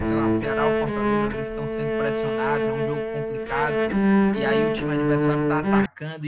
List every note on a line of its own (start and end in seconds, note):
0.00 0.42 A2
0.43 0.87 A3
0.87 1.30 G#3
1.32 3.47 A3
3.47 3.68 A#3
3.68 3.89 A3
3.92 4.34 G3
4.34 4.77 A3
4.79 5.63 D3
5.63 5.85 G3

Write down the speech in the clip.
sei lá, Ceará ou Fortaleza, às vezes estão sendo pressionados, é um jogo complicado. E aí o time adversário está atacando